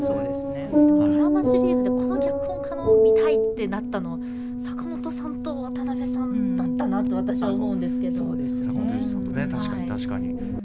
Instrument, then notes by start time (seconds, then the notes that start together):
tuba
0.00 C#4
0.72 D4
1.43 B3
2.13 C#4
2.84 A3
3.55 B3